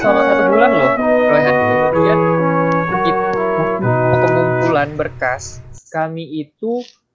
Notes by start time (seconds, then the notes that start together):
0.00 A#3 C#4 C#5 F#5
0.51 E5
0.95 B3 D#4 B4 D#5
1.45 F#4
1.91 E3 G#4 C#5
2.38 C#4
2.89 F#3 F#4 A#4
3.36 E4
3.81 B2 D#4 F#4 B4